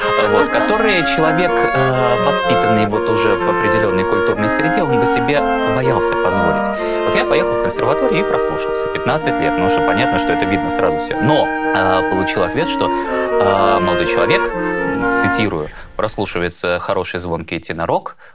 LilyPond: <<
  \new Staff \with { instrumentName = "flute" } { \time 4/4 \tempo 4 = 124 dis''2 f''2 | dis''4 f''4 cis''4 c''4 | cis''4 dis''8 f''8 fis''4 f''8 dis''8 | cis''4 dis''2 d''4 |
dis''2. f''4~ | f''2. g''4~ | g''4. gis''8 ais''4 dis''4 | f''8 dis''8 cis''4 c''8 ais'4. | }
  \new Staff \with { instrumentName = "oboe" } { \time 4/4 c''8 ais'8 gis'2 cis''4 | c''2 ais'4 a'4 | ais'4 gis'4 ais'4 c''4 | ais'2 c''4 ais'4~ |
ais'1~ | ais'1~ | ais'2. a'8 ais'8 | c''4. ais'8 a'4 f'4 | }
  \new Staff \with { instrumentName = "clarinet" } { \time 4/4 gis'4 dis'8 c'8 cis'8 dis'8 f'8 g'8 | gis'4 a'4 f'2~ | f'4 dis'4 cis'4 c'4 | f'4 ais4 f'2 |
g'2. d'4~ | d'2. dis'4~ | dis'2~ dis'8 f'8 fis'4 | f'2 dis'8 cis'4. | }
  \new Staff \with { instrumentName = "bassoon" } { \time 4/4 gis8 ais8 c'8 gis8 cis'8 c'8 ais8 gis8~ | gis8 fis8 f4 ais4 f4 | ais4 c'4 ais4 a4 | ais4 g4 a4 ais4 |
dis2. ais4~ | ais2. dis'4 | dis4 dis'4 cis'4 c'8 ais8 | a8 f8 ais4 f4 ais,4 | }
>>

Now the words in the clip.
Да. Вот, которые человек, э, воспитанный вот уже в определенной культурной среде, он бы себе побоялся позволить. Вот я поехал в консерваторию и прослушался. 15 лет, ну что понятно, что это видно сразу все. Но э, получил ответ, что э, молодой человек, цитирую, прослушивается хороший звонкий тенорок,